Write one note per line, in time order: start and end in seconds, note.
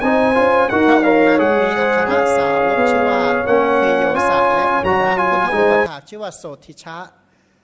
0.00 0.36 C4
0.00 0.34 D#4
0.00 0.70 C5
0.00 0.69 G#5
0.34 0.70 C#4
0.34 0.69 F4
0.69 1.40 D#4
0.69 1.03 F#4
0.69 1.03 A#4
0.69 1.03 F#5
1.03 1.38 A#4
1.03 1.72 C#5
1.03 1.38 F5
1.38 2.07 G#3
1.38 3.45 G#4
1.38 2.08 F#5
1.75 2.07 C5
2.07 2.75 C#4
2.07 5.52 C#5
2.07 3.46 F5
2.75 3.44 B3
3.46 4.13 A#3
3.46 4.14 C#4
3.46 4.15 F#5
4.13 4.82 C#4
4.13 4.83 F4
4.13 4.83 G#5
4.83 5.51 F#3
4.83 5.16 F#4
4.83 5.18 A#5
5.16 5.50 F4
5.16 5.86 G#5
5.51 5.85 G#3
5.51 5.85 D#4
5.51 5.86 C5